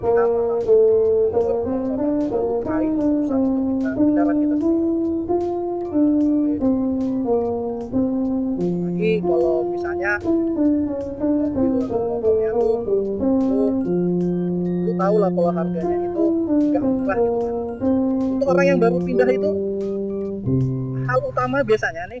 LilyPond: \new Staff \with { instrumentName = "tuba" } { \time 4/4 \tempo 4 = 91 ais4 a4 ais8 c'8 d'8 ais8 | dis'8 d'8 c'4 d'4 e'4 | f'4 d'4 c'4 ais4 | c'4 f4 f'4. e'8 |
d'8 cis'8 d'8 c'8 ais8 a8 ais8 g8 | c'4 f2. | f'8 e'8 d'8 c'8 ais4 c'4 | f4 g2 c4 | }